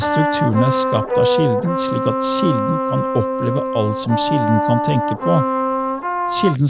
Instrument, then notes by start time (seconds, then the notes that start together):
trombone
0.00 D4
0.53 C4
1.09 B3
1.64 C4
4.08 D4
5.20 C4
6.01 F4